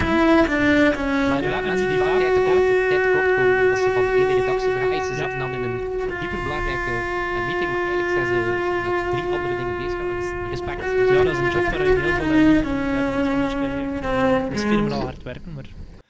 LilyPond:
\new Staff \with { instrumentName = "cello" } { \time 4/4 \tempo 4 = 128 e'4 d'4 cis'4 fis'4~ | fis'1~ | fis'1~ | fis'4 f'2.~ |
f'1~ | f'2. fis'4 | f'4 fis'8 f'8 dis'4 cis'4~ | cis'2 c'4 gis4 | }